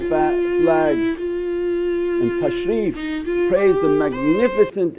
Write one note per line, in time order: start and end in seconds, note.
0.00 0.86 F4
0.86 1.16 E4
1.17 2.93 F4
2.95 3.25 D#4
3.25 3.54 F4
3.54 4.12 G4
4.12 4.70 C5